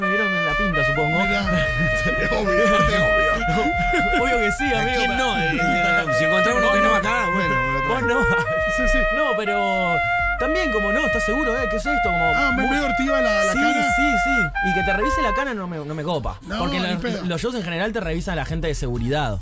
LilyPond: \new Staff \with { instrumentName = "trumpet" } { \time 4/4 \tempo 4 = 124 d''4. dis''8 f''4 dis''4~ | dis''4 d''4 dis''4 f''4~ | f''4. g''2 f''8~ | f''8 dis''4 d''4 c''4.~ |
c''8 ais'4 dis''2 f''8~ | f''4. dis''2~ dis''8~ | dis''8 f''4. g''8 f''8 dis''4 | f''2 g''4 c''4 | }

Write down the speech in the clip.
me vieron en la pinta, supongo. Mirá. Es obvio, aparte obvio. Obvio que sí, ¿A amigo. quién pero- no? Eh, eh, si encontrás uno que no acá, bueno, me lo Vos no. Sí, sí. No, pero también como no, ¿estás seguro, eh? ¿Qué es esto? Como Ah, me muy- medio ortiva la, la sí, cana. Sí, sí. Y que te revise la cana no me, no me copa. No, Porque la- los shows en general te revisan la gente de seguridad.